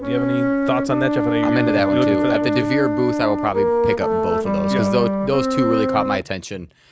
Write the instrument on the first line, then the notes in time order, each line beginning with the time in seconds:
bassoon
0.00 C#4
0.87 D4
3.53 A#3
3.99 A3
4.43 G3
5.30 C4